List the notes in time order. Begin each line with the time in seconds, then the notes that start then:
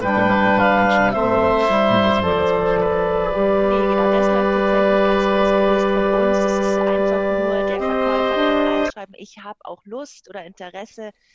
0.00 G3 D4 B4 G5
0.58 F5
1.11 A3 C4 C5 E5
1.68 G3 E4
2.22 F3 A4 D5
2.80 B4
3.31 G3 G4
7.78 C4 C5 D#5
8.34 D4